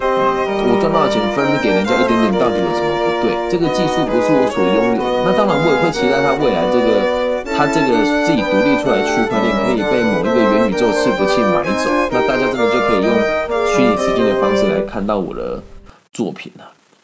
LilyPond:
<<
  \new Staff \with { instrumentName = "violin" } { \time 4/4 \tempo 4 = 129 dis''2 d''4 g''4 | f''8 dis''8 d''2~ d''8. dis''16~ | dis''8. b'4 cis''4 dis''4 f''16~ | f''8. fis''4 d''2~ d''16 |
a''4 fis''4 g''4 fis''4 | e''4 fis''4 e''4 g''4~ | g''4 gis''4 g''4 f''4 | g''4 f''4 dis''4 d''4 | }
  \new Staff \with { instrumentName = "flute" } { \time 4/4 c''4 ais'2. | c''4 ais'2~ ais'8. fis'16~ | fis'8. gis'4 fis'2 gis'16~ | gis'8. fis'2.~ fis'16 |
a'2 b'4 fis'8 g'8 | a'8 ais'8 a'8 b'8 c''4 ais'8 c''8 | d''4 c''4 ais'8 c''8 d''4 | dis''4 d''4. c''4 b'8 | }
  \new Staff \with { instrumentName = "horn" } { \time 4/4 g'2~ g'8 f'8 dis'8 d'8 | c'8 f'2.~ f'16 dis'16~ | dis'4.~ dis'16 cis'4 b4~ b16~ | b8. cis'4 b2~ b16 |
e'4 d'2. | cis'4 d'4 c'4 d'4 | g'8 f'8 dis'8 f'8 g'8 gis'8 ais'4~ | ais'4 gis'4 g'2 | }
  \new Staff \with { instrumentName = "bassoon" } { \time 4/4 c'4 g2 c'8 ais8 | a4 ais2~ ais8. b16~ | b8. gis4 ais4 b4 gis16~ | gis8. ais4 b2~ b16 |
cis'4 d'4 b4 a4 | g4 d4 a4 ais4 | b4 c'8 d'8 dis'4 ais8 gis8 | g8 dis8 ais8 g8 c'8 c8 g4 | }
>>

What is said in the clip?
嗯，我赚到的钱分给人家一点点，到底有什么不对？这个技术不是我所拥有的，那当然我也会期待它未来这个它这个自己独立出来区块链可以被某一个元宇宙伺服器买走，那大家真的就可以用虚拟实境的方式来看到我的作品了。